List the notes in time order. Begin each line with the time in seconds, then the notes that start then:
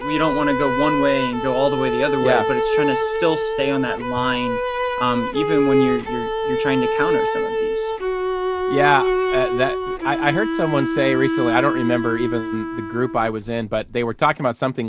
0.00 B4
1.32 A4
4.01 B4
5.33 G#4
6.05 A4
7.99 F#4
10.00 E4